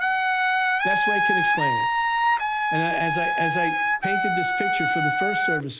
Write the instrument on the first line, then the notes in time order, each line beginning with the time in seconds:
trumpet
0.00 F#5
0.80 G#5
1.58 A#5
2.39 G#5
4.01 F#5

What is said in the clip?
Best way I can explain it. And as I, as I painted this picture for the first service